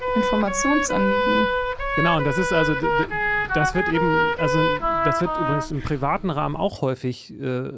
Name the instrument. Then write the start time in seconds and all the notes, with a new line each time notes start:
oboe
0.00 B4
0.46 C#5
0.88 B4
1.79 C#5
2.18 B4
2.82 A#4
3.10 G#4
3.48 F#4
3.74 G#4
3.93 A#4
4.37 B4
4.80 E4
5.23 D#4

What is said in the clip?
Informationsanliegen. Genau, und das ist also, das wird eben, also das wird übrigens im privaten Rahmen auch häufig äh,